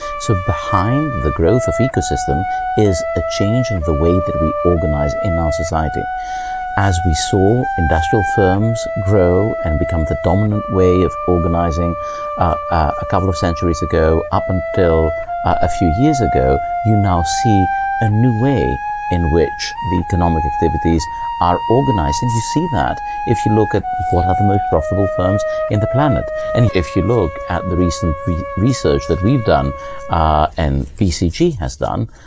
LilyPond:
\new Staff \with { instrumentName = "flute" } { \time 4/4 \tempo 4 = 63 d''4. e''8 fis''4 e''4 | d''4 e''4 fis''2 | g''4 e''2 d''4~ | d''2. e''4 |
f''2 g''4 gis''4~ | gis''8. ais''16 gis''4 ais''2 | gis''4 fis''4 dis''4 e''8 dis''8 | cis''1 | }